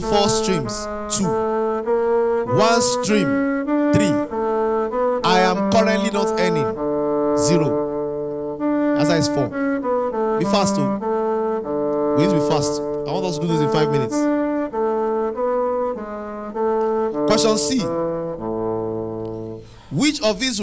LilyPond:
\new Staff \with { instrumentName = "bassoon" } { \time 4/4 \tempo 4 = 98 a4 gis4 a4 ais4 | b4 cis'4 d'4 a4 | b8 a8 g4 a4 d4~ | d2 d'4. cis'8 |
b8 a8 g4 a4 d4~ | d2 a4 d'4 | a4 b4 gis4 a4 | d4 e4 a,2 | }